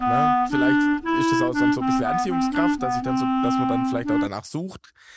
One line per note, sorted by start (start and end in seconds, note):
0.00 0.49 B3
0.49 1.00 D4
1.02 1.52 E4
1.52 1.77 D4
1.77 2.02 C4
2.02 2.27 B3
2.27 2.51 C4
2.51 2.77 D4
2.77 3.02 B3
3.02 4.03 C4
4.03 4.27 D4